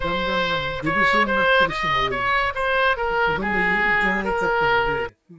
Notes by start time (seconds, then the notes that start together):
0.00 C5
0.85 C#5
1.27 C5
1.68 D#5
2.10 C#5
2.55 C5
2.96 A#4
3.41 G#4
4.24 A#4